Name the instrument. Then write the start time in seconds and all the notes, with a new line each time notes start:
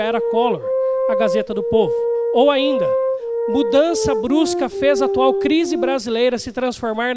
horn
0.00 A#4
0.60 C5
1.48 A#4
2.54 C5
3.19 A#4
3.86 A4
4.26 F4
4.70 G4
5.57 F4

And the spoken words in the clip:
a era Collor, a Gazeta do Povo. Ou ainda, mudança brusca fez a atual crise brasileira se transformar